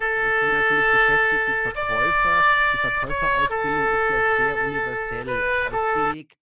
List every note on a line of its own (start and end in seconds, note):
0.00 1.74 A4
1.75 3.06 D5
3.08 3.49 C#5
3.49 5.25 A4
5.26 5.70 B4
5.72 6.14 A4